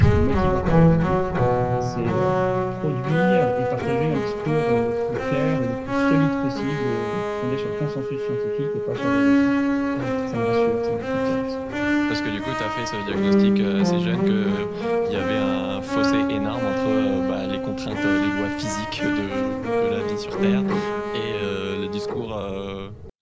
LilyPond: \new Staff \with { instrumentName = "double bass" } { \time 4/4 \tempo 4 = 87 gis8 fis8 e8 fis8 b,4 fis4~ | fis8 b4 ais8 gis8 ais4 c'8~ | c'8 cis'4 gis2~ gis8~ | gis4 cis'4. c'8 ais4 |
c'4 d'4 dis'4 g4 | f8 g8 gis8 ais8 c'4 cis'4 | c'2 d'4 dis'8 d'8 | c'8 ais8 gis8 g8 gis2 | }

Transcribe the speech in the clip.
ce qui me motive encore aujourd'hui, c'est euh, produire et partager un discours le plus clair et le plus solide possible et fondé sur le consensus scientifique et pas sur des récits. Ça me rassure, ça me réconforte. Parce que du coup, tu as fait ce diagnostic euh, assez jeune qu'il y avait un fossé énorme entre euh, bah, les contraintes, les lois physiques de, de la vie sur Terre et le discours